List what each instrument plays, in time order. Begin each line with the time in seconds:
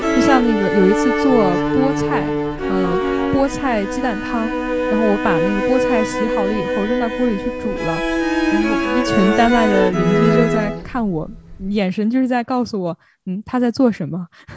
0.00 cello C#4, viola E4, violin A4 E5
0.42 viola D4, cello D4, violin F#5
1.29 cello D3
2.57 cello A#3, viola C#4, violin F#4
2.90 viola F#4
3.00 viola C#4
3.44 cello B3, viola D#4, violin B4
7.77 cello E4, viola E4, violin G#5
8.19 cello D#4
8.62 cello C#4, violin C#5
8.84 cello B3
9.04 cello A3, violin F#5
9.48 cello B3, viola D#4, violin B4
9.71 violin A4
9.92 cello E3, viola B3, violin G#4 E5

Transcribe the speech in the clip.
就像那个有一次做菠菜，呃，菠菜鸡蛋汤，然后我把那个菠菜洗好了以后扔到锅里去煮了，然后一群丹麦的邻居就在看我，眼神就是在告诉我，嗯，他在做什么。